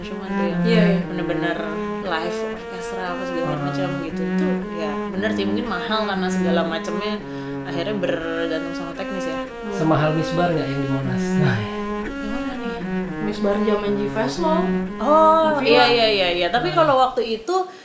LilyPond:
\new Staff \with { instrumentName = "cello" } { \time 4/4 \tempo 4 = 117 gis8 g8 f4 dis4 gis4 | a4 ais4 c'4 cis'4 | fis4 gis4 gis,4 ais8 gis8 | fis4 gis4 cis2 |
cis'4. c'4 ais4 c'8~ | c'8 cis'4 fis4 gis4 cis'8~ | cis'8 ais8 fis8 dis8 gis4 cis4 | fis4 gis4 cis2 | }